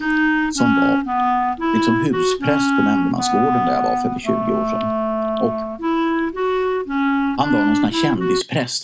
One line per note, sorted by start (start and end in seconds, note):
0.00 0.53 D#4
0.54 1.04 C#4
1.04 1.57 B3
1.57 2.10 E4
2.10 2.36 F#4
2.39 3.15 C#4
3.15 4.20 B3
4.23 5.79 A3
5.79 6.32 E4
6.33 6.85 F#4
6.85 7.38 C#4
7.38 7.89 D4
7.89 8.16 E4
8.17 8.41 F#4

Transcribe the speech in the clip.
som var liksom huspräst på nämndemansgården där jag var för 20 år sedan. Och han var någon sån här kändispräst.